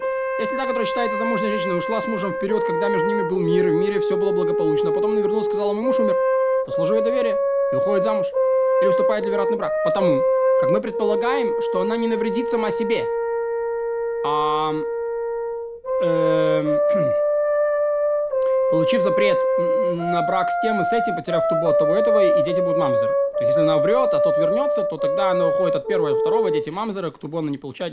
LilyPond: \new Staff \with { instrumentName = "horn" } { \time 4/4 \tempo 4 = 72 c''2. ais'4 | gis'2. c''4 | cis''2 c''4 ais'8 dis''8 | c''4 ais'2.~ |
ais'2. c''4 | d''2 c''2 | f''4. e''8 d''4 cis''4 | d''2 cis''4 a'4 | }